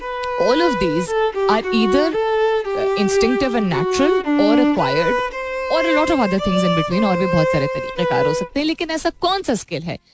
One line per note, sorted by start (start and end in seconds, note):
0.00 1.06 B4
1.06 1.33 A4
1.33 1.60 G4
1.63 2.12 F#4
2.12 2.64 A4
2.64 3.70 G4
3.72 4.24 F#4
4.24 4.77 D4
4.77 5.30 B4
5.31 6.37 C5
6.38 6.91 D5
6.91 7.96 C5
7.96 8.49 B4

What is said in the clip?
all of these are either instinctive and natural और अक्वायर्ड और lot of other things in between और भी बहुत सारे तरीके कार हो सकते हैं। लेकिन ऐसा कौन सा स्किल है?